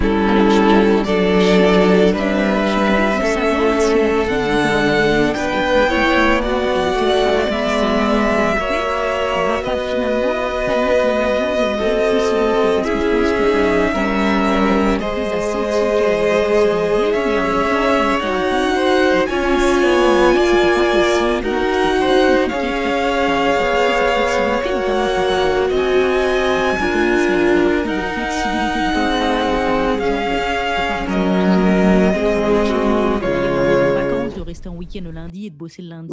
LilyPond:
<<
  \new Staff \with { instrumentName = "violin" } { \time 4/4 \tempo 4 = 56 a'4 d''4 e''2 | fis''4 g''4 fis''4 e''4~ | e''4 dis''2. | e''2 dis''2 |
e''4 fis''4 gis''2 | fis''4 f''2 fis''4 | gis''2 fis''2 | f''4 dis''2 cis''4 | }
  \new Staff \with { instrumentName = "violin" } { \time 4/4 e'4 a'4 b'4 a'4~ | a'4 b'8 cis''8 d''2 | cis''4 b'2 a'4 | gis'4 ais'4 c''2 |
cis''4. c''8 cis''4 d''4 | ais'8 c''8 cis''2. | dis''4 ais'2 gis'4~ | gis'4 ais'4 gis'8 fis'8 f'4 | }
  \new Staff \with { instrumentName = "viola" } { \time 4/4 cis'4 d'2 cis'4 | d'4. e'8 fis'4 b4 | fis'1 | e'8 dis'8 cis'4 gis'2~ |
gis'4 fis'4 f'2 | fis'4 gis'2 fis'4~ | fis'4 f'4 dis'2 | cis'2 c'4 gis4 | }
  \new Staff \with { instrumentName = "cello" } { \time 4/4 g4 fis4 g4 a4 | d4 b4. a8 gis4 | ais4 b2 c'4 | cis'4 g4 gis2 |
cis'4 dis'4 cis'8 b8 ais4 | dis'4 cis'4 b4 ais4 | c'4 d'4 dis'4 c'4 | cis'4 fis4 gis4 cis4 | }
>>